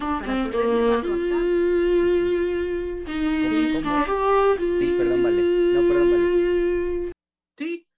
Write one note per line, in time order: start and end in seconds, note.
0.00 0.23 D4
0.25 0.50 C4
0.52 1.02 A#3
1.02 3.06 F4
3.06 3.83 D#4
3.84 4.06 D4
4.06 4.57 G4
4.58 7.12 F4